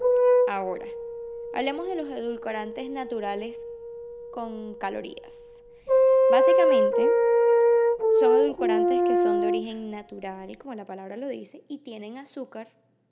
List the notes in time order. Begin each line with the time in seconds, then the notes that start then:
0.00 B4
0.52 A#4
5.87 C5
6.92 A#4
7.99 A4
8.58 F4